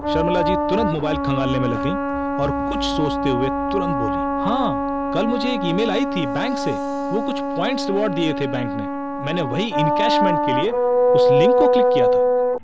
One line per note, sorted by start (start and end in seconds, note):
0.00 0.97 D4
1.01 9.70 C#4
9.70 10.67 D4
10.68 12.58 B3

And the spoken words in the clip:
शर्मिला जी तुरंत मोबाइल खंगालने में लग गईं और कुछ सोचते हुए तुरंत बोली हाँ कल मुझे एक ईमेल आई थी बैंक से, वो कुछ पॉइंट्स रिवॉर्ड दिए थे बैंक ने। मैंने वही इनकैशमेंट के लिए उस लिंक को क्लिक किया था।